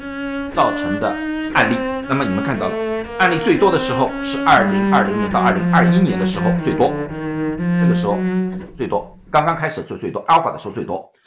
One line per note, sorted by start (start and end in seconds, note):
0.00 0.50 C#4
0.55 1.01 D4
1.01 1.52 D#4
1.53 2.04 C4
2.04 2.54 C#4
2.55 3.05 A3
3.05 3.55 A#3
3.57 4.07 C4
4.07 4.55 C#4
4.55 5.06 G3
5.06 5.31 G#3
5.31 5.57 F#3
5.57 6.07 F3
6.08 6.33 F#3
6.36 6.59 F3
6.59 6.84 D#3
6.85 7.09 D3
7.09 7.58 D#3
7.58 8.08 F3
8.09 8.59 F#3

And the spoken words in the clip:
造成的案例。那么你们看到了，案例最多的时候是二零二零年到二零二一年的时候最多，这个时候 最多，刚刚开始最最多，Alpha 的时候最多。